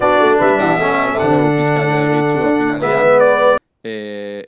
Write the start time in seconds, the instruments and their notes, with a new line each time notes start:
0.00 tuba B3, trombone D4, horn F#4, trumpet D5
0.19 tuba A3
0.38 tuba G3, horn B4, trumpet E5
0.58 tuba E3, horn G4
0.78 tuba A3, trombone C#4, horn A4
1.17 tuba D3, trombone D4, trumpet F#5
2.42 tuba D4
2.80 tuba G#3, trombone B3, horn B4, trumpet E5
3.19 trumpet D5